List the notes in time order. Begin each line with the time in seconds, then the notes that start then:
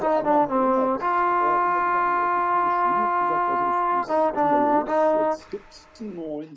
0.00 D#4
0.24 D4
0.48 C4
1.00 F4
4.08 D#4
4.34 D4
4.87 D#4